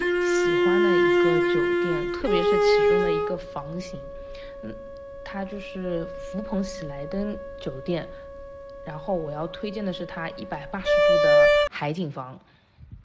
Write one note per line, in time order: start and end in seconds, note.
0.00 2.20 F4
2.25 3.34 G#4
3.34 10.84 C#5
10.85 11.67 D5